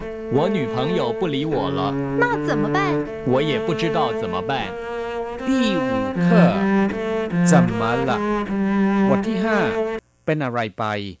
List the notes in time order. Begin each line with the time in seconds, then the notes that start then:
0.00 A3
1.54 C#3
2.31 D3
3.06 A3
4.63 A#3
5.39 C4
6.15 F3
6.51 G3
6.91 A3
7.31 F3
7.68 A#3
8.07 G#3
8.48 G3
9.23 A3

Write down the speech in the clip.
我女朋友不理我了。那怎么办？我也不知道怎么办。第五课怎么了？บทที่ห้าเป็นอะไรไป